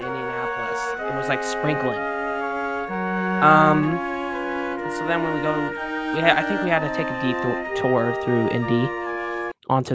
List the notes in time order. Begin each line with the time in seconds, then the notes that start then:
0.00 A#3 A#4 C#5 F#5
0.97 C4 G#4 D#5
1.92 C#4 F5
2.40 C#5
2.87 F#3 A#4 F#5
3.80 F4 G#5
3.86 C#4
4.32 B4
4.77 D4 A#4 A#5
5.73 D#4 G5
6.22 D4
6.69 C4 D#5 A5
7.18 F4
7.62 A#3 G4 A#5
8.59 F4 D5
9.04 G#5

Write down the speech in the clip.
Indianapolis. It was like sprinkling. Um and so then when we go we had I think we had to take a detour through Indy onto